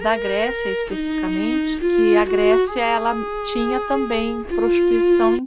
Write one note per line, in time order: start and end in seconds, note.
0.00 0.90 A#4
0.90 1.80 D#4
1.81 2.26 F4
2.26 2.67 F#4
2.67 4.46 G#4
4.50 5.39 F4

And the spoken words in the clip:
da Grécia especificamente, que a Grécia ela tinha também prostituição em